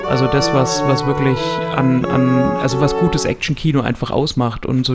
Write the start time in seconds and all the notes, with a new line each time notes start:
0.00 F#3 F#4 A4 D5
0.37 E3
0.66 D3 C#5
1.01 B4
1.35 E3 E4
1.99 F3 C#4 G#4 C#5
2.67 F#3 F#4 A4